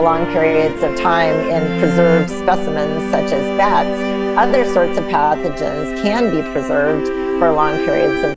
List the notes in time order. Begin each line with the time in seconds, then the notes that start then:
0.00 A#2 D4 F4 A#4
0.75 A3 C4 C5
1.52 F3 A4 F5
2.26 G3 B3 G4 D5
5.31 C4 E5
6.84 E4 G4
7.58 E4 G4 G5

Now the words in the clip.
long periods of time in preserved specimens such as bats, other sorts of pathogens can be preserved for long periods of